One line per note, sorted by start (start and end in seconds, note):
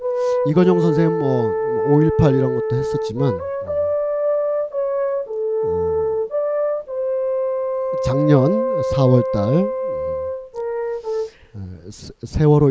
0.00 0.53 B4
0.53 3.15 A4
3.15 3.39 B4
3.39 3.65 C#5
3.67 4.71 D5
4.71 5.24 C#5
5.26 6.30 A4
6.30 6.83 D5
6.87 10.53 C5
10.53 11.03 A#4
11.03 11.29 A4